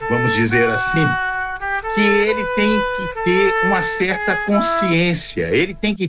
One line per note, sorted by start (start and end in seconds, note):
0.00 0.45 A4
0.49 1.59 F#4
1.59 1.82 G4
1.82 2.27 A4
2.27 3.15 B4
3.15 4.04 A4
4.09 4.51 G#4
4.51 4.96 E4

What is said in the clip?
vamos dizer assim, que ele tem que ter uma certa consciência, ele tem que